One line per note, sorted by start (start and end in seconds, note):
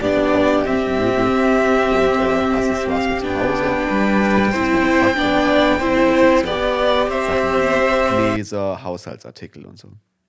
0.00 0.64 B3
0.00 0.65 D4
0.00 3.86 G4
0.00 0.65 D5
0.64 3.22 C4
0.64 2.88 E5
2.88 3.20 F5
3.22 3.87 B3
3.22 4.51 D4
3.22 7.09 G5
3.86 4.54 G3
3.86 4.51 B4
4.51 5.16 C4
4.51 5.15 E4
4.51 5.15 C5
5.15 5.80 B3
5.15 5.79 D4
5.15 5.78 D5
5.78 6.44 C4
5.78 6.45 E4
5.78 6.43 C5
6.44 7.07 B3
6.44 8.36 G4
6.44 7.08 D5
7.07 8.36 C4
7.07 8.36 C5
7.07 8.36 E5